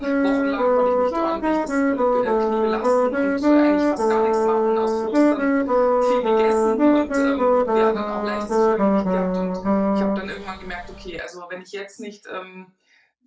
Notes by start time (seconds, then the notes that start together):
0.00 C#4
0.56 B3
1.10 E4
1.41 D#4
1.67 C#4
1.96 B3
2.24 A3
2.81 B3
3.11 C#4
3.41 D4
3.97 A3
5.11 D4
5.36 C#4
5.67 B3
6.22 A3
6.76 D4
7.09 C#4
7.36 B3
7.66 A3
7.93 G#3
8.48 A3
8.77 G3
9.04 F#3
9.64 G3